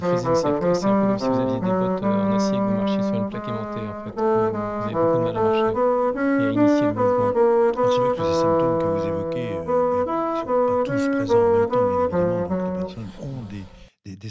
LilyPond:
\new Staff \with { instrumentName = "bassoon" } { \time 4/4 \tempo 4 = 149 f8 e8 d8 f8 g4 c4 | fis4 g2.~ | g16 gis2 a4 gis8.~ | gis16 e4 a4 b4 cis'8.~ |
cis'16 d'4 b4 ais4 b8.~ | b16 e2.~ e8. | b4 e'4 b4 cis'4 | ais4 b4 f4 fis4 | }